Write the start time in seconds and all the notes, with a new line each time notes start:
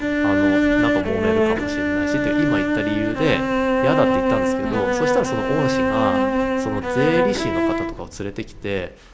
0.00 D4
1.04 A3
1.59 D4
3.15 C4
4.72 B3
5.24 C4
6.82 B3
7.38 E4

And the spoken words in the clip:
あのなんか揉めるかもしれないしって今言った理由で嫌だって言ったんですけど、うん。そしたらその恩師が、うん。その税理士の方とかを連れてきて